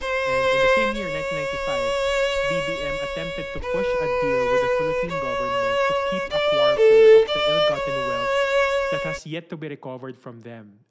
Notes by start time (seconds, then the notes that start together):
0.01 C5
0.93 C#5
3.62 B4
5.09 C#5
6.30 D5
6.77 A4
7.27 D5
7.74 C#5